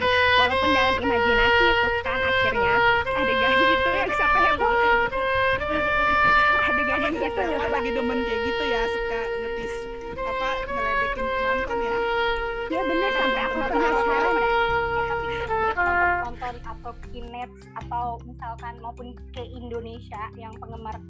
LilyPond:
\new Staff \with { instrumentName = "oboe" } { \time 4/4 \tempo 4 = 118 b'4 c''4 ais'2 | c''4 ais'4 c''2 | d''4 ais'4 c''4 d''4~ | d''2 ais'2~ |
ais'1 | c''4 cis''4 c''4 ais'4~ | ais'4 c''2 ais'4~ | ais'2~ ais'8 a'8 f'4 | }